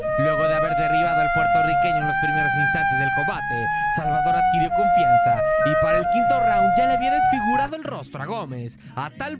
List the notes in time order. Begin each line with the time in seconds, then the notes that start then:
0.00 D#5
0.67 F5
1.99 G5
3.33 G#5
4.01 F#5
4.69 F5
5.35 D#5
6.02 F5
6.99 F#5
7.32 G#5